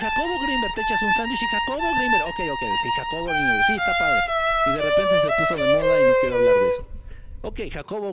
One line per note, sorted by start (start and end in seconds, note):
0.00 0.25 A5
0.25 0.75 A#5
0.76 1.24 A5
1.24 1.74 A#5
1.79 2.25 A5
2.25 3.26 A#5
3.27 3.77 G5
3.77 4.27 F5
4.27 4.78 E5
4.79 5.28 D5
5.28 5.53 E5
5.57 5.81 D5
5.81 6.30 C5
6.30 6.80 B4